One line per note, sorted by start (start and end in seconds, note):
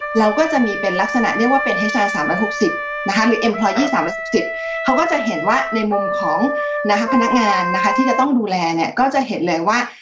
0.00 3.52 D5
3.52 5.88 E5
5.90 7.06 D5
7.06 8.24 C5